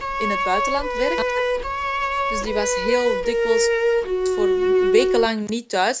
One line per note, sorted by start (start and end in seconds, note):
0.00 0.80 C#5
0.80 1.61 B4
1.63 2.44 C#5
2.45 3.24 B4
3.24 4.04 A#4
4.04 5.26 F#4